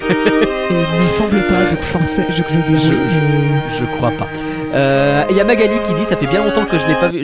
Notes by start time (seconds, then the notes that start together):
0.00 D#4 G4 A#4 D#5
0.42 C4 C5
0.88 G#4
1.30 D4 F4 A#4 F5
1.73 D#4 G5
3.04 D#3
4.92 G#3 C5 D#5
5.35 G#4
6.23 C#4 C#5 F5
6.47 F#5
6.67 C4 D#5 G#5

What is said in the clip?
Et il me semble pas, Euh, donc forcément, je, je vais dire je- oui. je- mais- Je crois pas. Euh, Il y a Magali qui dit ça fait bien longtemps que je n'ai pas vu.